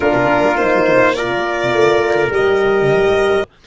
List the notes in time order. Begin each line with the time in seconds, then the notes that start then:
0.00 A#3 D4 F4 A#4
0.57 D#4 C5
1.14 F4 A#4 D5
1.72 A3
2.30 G3 G4 D#5